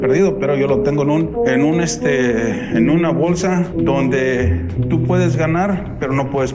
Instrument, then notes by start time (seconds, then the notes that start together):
tuba
0.00 G3
0.66 G#3
1.34 A#3
2.00 B3
2.71 E3
3.38 F#3
3.73 E3
4.07 F#3
4.39 E2
4.76 B2